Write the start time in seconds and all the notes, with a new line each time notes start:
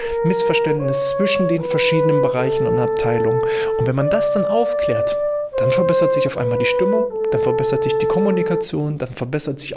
0.00 A#4
0.79 C#5
1.59 B4
2.35 A4
3.98 D5
5.52 C5
6.33 B4
7.10 A4